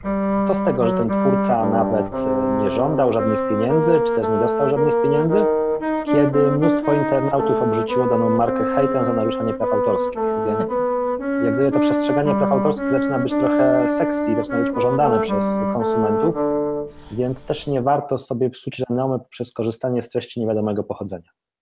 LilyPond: \new Staff \with { instrumentName = "bassoon" } { \time 4/4 \tempo 4 = 114 g4. fis8 g4 g,4 | c2 c'4 ais4 | a4 ais4 dis4 dis'8 d'8 | c'8 d'8 dis'4 a4 b4 |
c'2~ c'16 b4 a8.~ | a16 b4 cis'4 d'4 g8.~ | g16 cis'4 d'2~ d'16 cis'8 | b8 a8 g4 a4 d4 | }